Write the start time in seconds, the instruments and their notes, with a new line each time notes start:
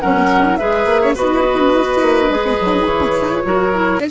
0.00 bassoon F#3, clarinet C#4, oboe A#4, flute F#5
0.56 bassoon G#3, clarinet G#4, oboe B4, flute E5
0.85 bassoon A#3
1.01 oboe C#5
1.15 bassoon B3, clarinet F#4, oboe B4, flute D#5
2.01 bassoon A#3
2.30 bassoon G#3, clarinet G#4
2.60 bassoon F#3
2.85 bassoon E3, flute C#5
3.44 bassoon F#3, clarinet F#4, oboe A#4
3.73 clarinet E4